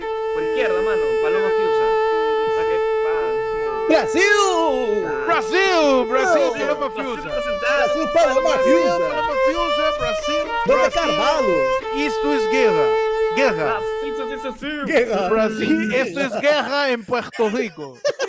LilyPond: \new Staff \with { instrumentName = "violin" } { \time 4/4 \tempo 4 = 132 a'1~ | a'1~ | a'1~ | a'1 |
d''2 c''2 | ais'8 c''8 d''4 dis''8 d''8 ais'8 c''8 | d''4 c''4 a'2~ | a'1 | }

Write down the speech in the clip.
por izquierda, mano. Paloma Fiusa. O sea que va, como. ¡Brasil! Ah. Brasil, Brasil. Paloma Brasil Fiusa. Brasil, Paloma Brasil, Fiusa. Paloma Fiusa, Brasil. Brasil. Carvalho. Esto es guerra. Guerra. Brasil, sí, sí, sí. Guerra. Brasil, esto es guerra en Puerto Rico.